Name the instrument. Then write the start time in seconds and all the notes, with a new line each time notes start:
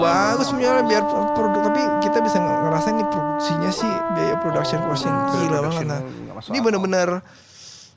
trombone
0.00 C#4
0.64 D4
3.78 E4
5.00 C#4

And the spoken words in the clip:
bagus penjualnya biar produk tapi kita bisa ng- ngerasain nih produksinya sih biaya production costing gila banget nah. Ini akal.